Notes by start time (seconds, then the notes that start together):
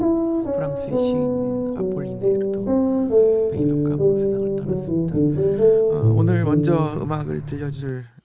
0.00 E4
0.45 C#4
0.91 B3
1.77 F#3
2.21 G3
2.66 C4
3.10 A3
3.56 D3
3.98 G3
4.67 F#3
4.87 E3
5.13 D3
5.36 G3
5.57 A3
6.00 A2
6.43 D3